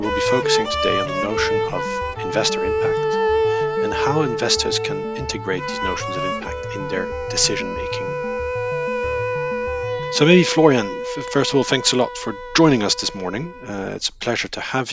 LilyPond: \new Staff \with { instrumentName = "violin" } { \time 4/4 \tempo 4 = 140 b'4 a'8 d''4 cis''8 a'4 | b'4 a'2.~ | a'1~ | a'4 b'4 cis''4 b'4~ |
b'1~ | b'1~ | b'1~ | b'1 | }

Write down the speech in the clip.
will be focusing today on the notion of investor impact and how investors can integrate these notions of impact in their decision making. So, maybe Florian, first of all, thanks a lot for joining us this morning. Uh, it's a pleasure to have